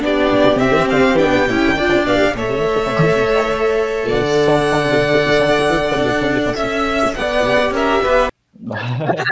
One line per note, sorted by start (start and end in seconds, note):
0.00 0.60 B3
0.00 0.57 D4
0.00 1.76 G4
0.00 0.58 D5
0.57 1.15 C4
0.57 1.20 C4
0.57 0.87 E5
0.89 1.17 F5
1.17 1.49 B3
1.17 1.46 D4
1.17 2.05 G5
1.49 1.75 C#4
1.49 1.78 E4
1.75 2.34 D4
1.75 2.05 F4
1.75 2.34 D5
2.05 2.34 G4
2.05 2.36 F5
2.34 4.08 A3
2.34 7.44 A4
2.34 4.08 C#5
2.34 4.11 E5
4.08 5.96 D3
4.08 6.56 D5
4.08 6.55 F#5
5.96 6.54 D4
6.55 7.14 C#4
6.55 7.13 E5
6.55 7.15 E5
7.14 7.70 B3
7.14 7.73 D5
7.14 7.73 F#5
7.44 8.29 G4
7.70 7.99 C#4
7.70 8.02 A#4
7.70 8.29 E5
8.02 8.29 B3
8.02 8.29 B4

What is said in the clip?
Il faut qu'on gagne contre eux avec un point avec un bonus offensif, il me semble, et sans prendre de sans que eux prennent de points défensifs. C'est ça. Camoulox. Ouais,